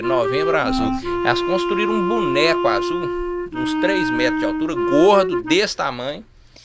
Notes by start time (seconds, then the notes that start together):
0.00 F4
0.21 G4
0.60 C4
1.02 F4
3.51 D#4
4.72 F4
5.10 F#4
5.30 F4
5.43 D#4